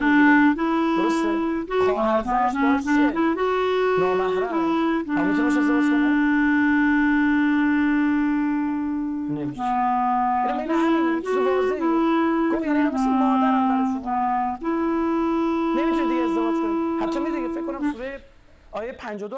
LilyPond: \new Staff \with { instrumentName = "clarinet" } { \time 4/4 \tempo 4 = 107 d'4 e'2 fis'8 a8 | b8 cis'8 d'8 e'8 fis'2 | e'4 d'2.~ | d'1~ |
d'4 b2 e'4 | fis'4 e'4. d'8 c'4~ | c'4 b4 e'2~ | e'2.~ e'8. d'16 | }